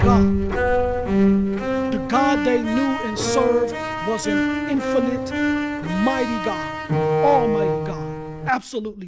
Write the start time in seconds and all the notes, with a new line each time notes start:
0.00 G3
0.55 B3
1.05 G3
1.59 C4
2.12 D4
2.64 D#4
3.23 A#3
3.71 D#4
4.24 D4
4.77 C4
5.30 D4
5.85 D#4
6.90 D#3